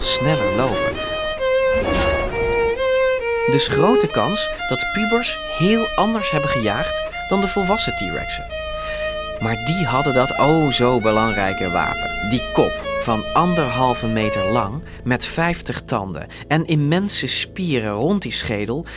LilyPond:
\new Staff \with { instrumentName = "violin" } { \time 4/4 \tempo 4 = 131 c''4. cis''8 dis''4 c''4 | cis''4 ais'4 c''4 ais'4 | gis'4 dis''4 f''4. dis''8~ | dis''4. cis''4 dis''4 f''8~ |
f''2~ f''8 dis''4.~ | dis''8 f''2.~ f''8 | fis''4 f''2 dis''4 | cis''8 dis''2~ dis''8 cis''4 | }